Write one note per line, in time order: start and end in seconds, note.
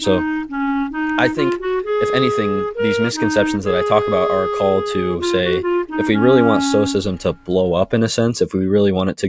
0.00 0.45 D#4
0.48 0.90 C#4
0.90 1.35 D#4
1.35 1.57 F4
1.59 1.81 F#4
1.83 2.73 G#4
2.74 3.13 A#4
3.13 3.58 D#4
3.63 5.18 G#4
5.18 5.41 F4
5.42 5.61 F#4
5.61 5.84 F4
5.88 6.10 D#4
6.10 7.00 C#4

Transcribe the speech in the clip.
So I think, if anything, these misconceptions that I talk about are a call to say, if we really want Stoicism to blow up in a sense, if we really want it to